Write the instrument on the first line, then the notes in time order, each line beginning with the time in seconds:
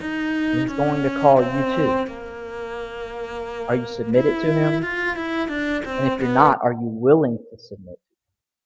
cello
0.00 D#4
0.67 C#4
1.39 C4
2.07 A#3
4.14 E4
4.82 F4
5.16 E4
5.48 D4
5.85 C4
6.21 B3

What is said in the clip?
and He's going to call you too. Are you submitted to Him? And if you're not, are you willing to submit?